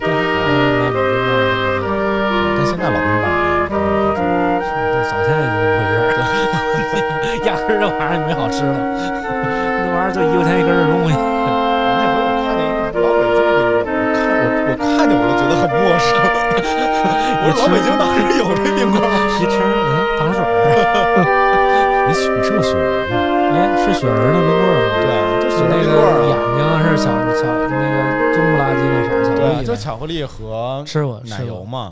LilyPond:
<<
  \new Staff \with { instrumentName = "flute" } { \time 4/4 \tempo 4 = 65 dis''2 d''4 c''8 d''8 | dis''8 f''8 g''2. | fis''1 | f''4. dis''8 d''4 dis''4 |
f''2 g''4 gis''4 | ais''2 f''4 g''4 | dis''4 f''4 dis''2 | d''4 dis''4 c''4 ais'8 c''16 cis''16 | }
  \new Staff \with { instrumentName = "oboe" } { \time 4/4 ais'4 c''4 ais'4 gis'4 | ais'1~ | ais'2 a'4 ais'4 | c''2 ais'4 a'4 |
ais'4 d''4 dis''2~ | dis''8 d''8 dis''4 d''2~ | d''8 c''4 b'8 c''2 | ais'2 gis'2 | }
  \new Staff \with { instrumentName = "clarinet" } { \time 4/4 g'2~ g'8 f'8 dis'8 f'8 | g'8 d'8 dis'2.~ | dis'2. cis'4 | c'2 f'4 dis'4 |
d'8 f'8 ais'2 dis'8 f'8 | g'8 gis'8 ais'2 g'4~ | g'4 f'4 g'4 f'4~ | f'4 dis'2 f'8 cis'8 | }
  \new Staff \with { instrumentName = "bassoon" } { \time 4/4 dis'8 d'8 c'4 g4 gis4 | g8 f8 dis2. | dis'4 cis'4 c'4 ais4 | a2 ais4 c'4 |
d'4 ais4 dis'4 c'4 | g4. gis8 ais4 b4 | c'4 d'4 c'8 ais8 a4 | ais8 gis8 g8 dis8 gis8 ais8 cis'8 ais8 | }
>>